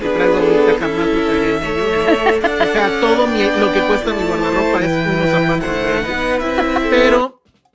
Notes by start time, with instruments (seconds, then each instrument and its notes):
0.00 cello B3, viola D4, violin G#4 B4
0.39 violin A4
0.79 cello C#4, viola E4, violin A4 E5
1.61 cello A3, viola A4, violin C#5
2.40 cello D4, violin D5 F#5
2.81 cello C#4
3.18 cello B3, viola D4, violin G5
4.02 cello A3, viola E4, violin A5
4.41 violin C5
4.79 cello E3, violin B4 G5
5.60 cello A3, violin C5 F#5
6.01 cello B3, viola D#4, violin B4
6.39 cello C4, viola E4, violin E5
6.82 violin A4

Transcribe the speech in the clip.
que traigo ahorita jamás lo traerían ellos, ¿no? O sea, todo lo que cuesta mi guardarropa es unos zapatos de ellos. Pero